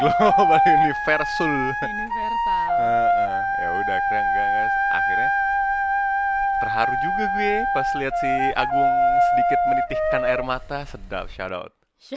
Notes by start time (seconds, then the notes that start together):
0.00 F5
0.29 G5
0.87 G#5
2.09 A#5
2.68 F5
3.26 G5
8.10 F5
8.37 G5
8.55 G#5
8.69 F5
9.87 D#5